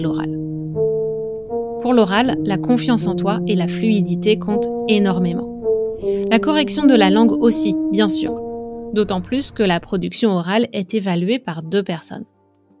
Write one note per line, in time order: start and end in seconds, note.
0.00 0.74 D#3
0.74 1.49 A3
1.49 2.24 A#3
2.27 3.00 D#3
3.00 4.50 F3
4.50 5.62 A#3
5.62 5.99 A3
6.01 6.76 G3
6.76 7.50 D4
7.50 8.25 D#4
8.25 9.00 A#3